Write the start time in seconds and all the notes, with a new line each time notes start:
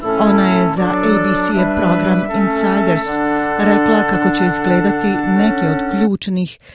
0.00 A2 C#4 E4 A4
0.76 F#3 D4 A4 D5
1.53 G3 B4 E5
2.28 A3 C#4 A4
3.03 D3 D4 F#5
5.33 C#4